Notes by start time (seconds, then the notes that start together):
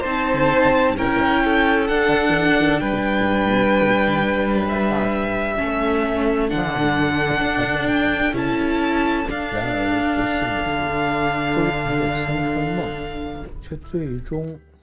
0.00 C4 D#4 C5 A5
0.96 C#4 E4 A#4 G5
1.44 A4
1.87 D4 F#5
2.79 G3 B4 G5
4.68 E5
5.56 A3 C#4 A4
6.48 D3 D4 F#5
7.40 D4
7.87 G5
8.32 C#4 E4 A5
9.26 D4 F5
10.65 D3